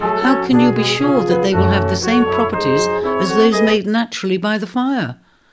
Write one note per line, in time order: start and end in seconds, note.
0.00 0.50 F#3
0.00 0.23 A3
0.00 0.23 G#4
0.00 0.51 A4
0.23 0.50 C#4
0.23 0.99 F#4
0.50 0.99 B2
0.50 0.75 D4
0.50 1.51 G#4
0.75 0.99 G#3
0.99 1.49 C#3
0.99 1.24 C#4
0.99 1.52 F4
1.27 1.51 B3
1.51 2.01 F#2
1.51 2.01 A3
1.51 2.02 C#4
1.51 2.01 F#4
2.01 2.52 F#3
2.01 2.27 F#4
2.01 2.54 A4
2.01 2.53 C#5
2.28 2.52 E4
2.52 2.76 G#3
2.52 3.02 D#4
2.52 3.27 G#4
2.52 3.03 C5
2.76 3.01 F#3
3.03 3.52 C4
3.03 3.28 E4
3.03 3.51 C#5
3.27 3.51 F#4
3.27 3.52 A4
3.51 3.63 A3
3.51 3.77 G#4
3.51 3.77 B4
3.51 3.76 D#5
3.63 3.76 B3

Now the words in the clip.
how can you be sure that they will have the same properties as those made naturally by the fire?